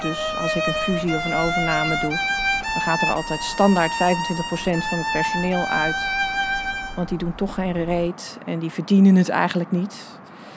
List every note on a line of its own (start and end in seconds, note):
0.00 1.04 D#5
1.07 2.10 F5
2.10 2.62 G5
2.63 3.15 A5
3.15 4.72 A#5
4.72 5.50 A5
5.50 7.07 G5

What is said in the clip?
Dus als ik een fusie of een overname doe, dan gaat er altijd standaard 25% van het personeel uit. Want die doen toch geen reet en die verdienen het eigenlijk niet.